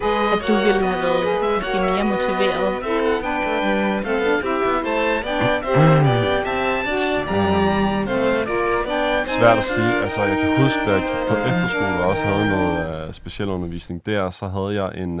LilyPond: <<
  \new Staff \with { instrumentName = "oboe" } { \time 4/4 \tempo 4 = 149 dis''4 fis''4 dis''4. e''8 | fis''8 e''8 dis''2 e''8 fis''8 | g''2 f''4 e''4 | a''4 g''4 e''4 g''4 |
a''2 ais''2 | f''4 d''4 g''4 gis''8 g''8 | f''4 g''2. | f''2 g''2 | }
  \new Staff \with { instrumentName = "violin" } { \time 4/4 b'4 cis''4 b'2 | cis''4 b'2 a'4 | b'2 a'4 g'4 | c''4 d''4 c''4 d''4 |
e''4 d''2. | c''4 ais'4 d''4 c''4~ | c''8 ais'2~ ais'8 c''4~ | c''4 ais'2. | }
  \new Staff \with { instrumentName = "saxophone" } { \time 4/4 gis'4 fis'2 gis'4 | fis'2. e'4 | d'2 c'8 d'8 e'4~ | e'4 d'4 g'2~ |
g'4 fis'4 g'2 | c'4 f'4 d'4 dis'4 | f'4 dis'2.~ | dis'4 d'4 dis'4 d'4 | }
  \new Staff \with { instrumentName = "cello" } { \time 4/4 gis4 ais4 b4 ais8 gis8 | ais4 b2 c'4 | b8 a8 g4 a8 b8 c'8 b8 | a4 b4 c'4 b4 |
c'4 d'4 g2 | a4 ais4 b4 c'4 | d'4 dis'4. d'8 c'8 ais8 | gis8 f8 ais4 dis2 | }
>>